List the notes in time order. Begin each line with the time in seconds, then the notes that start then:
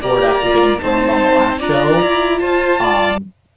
0.00 A#3 G4 D5 A#5
0.42 F4
0.78 C4 D#4 C5 A5
1.58 D4 F4 D5 A#5
2.02 E4
2.39 F4 C5 A5
2.82 D5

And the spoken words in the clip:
for it after getting burned on the last show. Um,